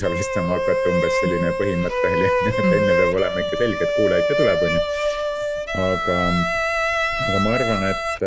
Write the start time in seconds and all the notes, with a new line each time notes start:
0.03 C5
1.89 B4
2.51 C5
3.17 D5
5.66 E5